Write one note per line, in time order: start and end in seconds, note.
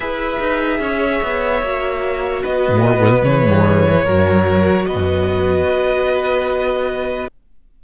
0.00 0.39 E4
0.00 1.62 G#4
0.00 0.79 B4
0.00 2.43 E5
0.40 0.79 D#4
0.79 1.20 C#4
0.79 2.43 C#5
1.23 1.62 B3
1.62 2.43 A#3
1.62 3.25 F#4
2.43 3.26 B3
2.43 4.04 B4
2.43 3.24 D#5
3.24 4.05 E3
3.24 4.07 G#4
3.24 4.85 C#5
4.04 4.86 F#3
4.04 7.28 F#4
4.04 4.85 A#4
4.85 7.28 B3
4.85 7.28 B4
4.85 7.28 D#5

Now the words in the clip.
more wisdom, more more um,